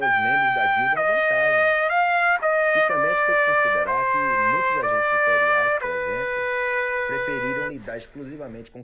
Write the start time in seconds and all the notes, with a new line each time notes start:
0.00 G5
0.96 D#5
1.89 F5
2.41 D#5
2.89 D5
3.87 C5
4.82 D5
5.81 B4